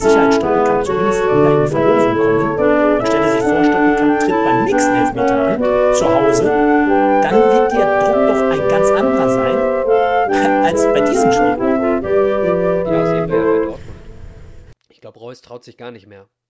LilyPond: <<
  \new Staff \with { instrumentName = "flute" } { \time 4/4 \tempo 4 = 140 a'4 b'4 cis''4 d''4 | e''4 cis''4 d''4 e''4 | fis''4. g''8 a''4 g''4 | fis''8 e''8 d''4 e''4 fis''4 |
g''4 fis''4 g''4 e''4 | d''4 e''2 f''4 | g''4 e''4 f''4 e''4 | d''2 e''4 c''4 | }
  \new Staff \with { instrumentName = "horn" } { \time 4/4 e'2 a'2 | b'4 a'4. gis'8 a'4~ | a'2. b'4 | cis''4 b'4. a'4. |
b'4 c''4 d''4. c''8 | b'4 c''2. | b'2 a'4 g'8 a'8 | b'2. a'4 | }
  \new Staff \with { instrumentName = "clarinet" } { \time 4/4 cis'4 b4 fis'2 | e'2 d'4 e'4 | d'2 e'4 d'4 | cis'4 fis'4 e'4 d'4~ |
d'4 a'4 g'2~ | g'2. a'4 | d'4 e'8 d'8 c'8 d'8 e'8 f'8 | g'2 gis'4 e'4 | }
  \new Staff \with { instrumentName = "tuba" } { \time 4/4 a4 gis4 fis4 d4 | gis4 a4 b4 cis'4 | d'2 cis'4 b4 | ais4 b4 cis'4 d'4 |
g4 a4 b4 c'4 | g4 c'4 b4 a4 | g4 gis4 a8 b8 c'4 | g4 f4 e4 a4 | }
>>